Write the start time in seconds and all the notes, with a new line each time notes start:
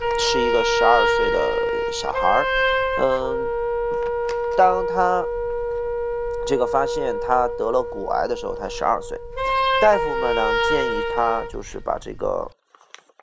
0.00 A#4
2.13 C5
3.20 A#4
9.36 C5
9.91 A#4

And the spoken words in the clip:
是一个十二岁的小孩儿，嗯。当他这个发现他得了骨癌的时候，他十二岁。大夫们呢建议他就是把这个